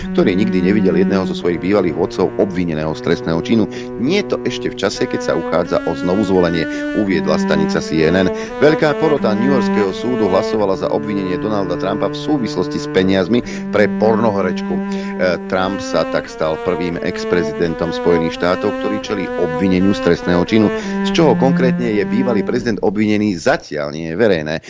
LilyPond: \new Staff \with { instrumentName = "cello" } { \time 4/4 \tempo 4 = 85 fis2 ais,2 | b,2. b4 | cis'4 d'4 g4 a4 | b8 a8 g4 a4 d4~ |
d2. g4~ | g2 c'4 ais4 | a4 b4 c'4 b4 | c'8 b8 a8 g8 f4 g4 | }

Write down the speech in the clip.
ktorý nikdy nevidel jedného zo svojich bývalých vodcov obvineného z trestného činu. Nie to ešte v čase, keď sa uchádza o znovu zvolenie, uviedla stanica CNN. Veľká porota New Yorkského súdu hlasovala za obvinenie Donalda Trumpa v súvislosti s peniazmi pre pornohorečku. E, Trump sa tak stal prvým ex-prezidentom Spojených štátov, ktorý čelí obvineniu z trestného činu, z čo čoho konkrétne je bývalý prezident obvinený, zatiaľ nie je verejné.